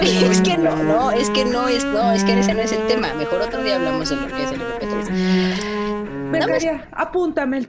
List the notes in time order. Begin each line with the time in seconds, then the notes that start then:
0.00 F#3
0.50 D#3
1.01 G#3
1.53 C#4
2.00 G3
2.52 A3
3.03 A#3
3.52 C4
4.03 C#4
4.30 C4
4.56 A#3
4.80 G#3
5.08 F#3
5.55 G#3
6.07 C#3